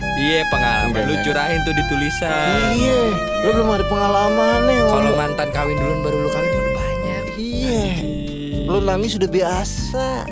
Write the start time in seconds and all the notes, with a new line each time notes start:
0.00 G#5
0.94 G5
2.28 F5
2.78 D#5
3.68 D5
5.55 C5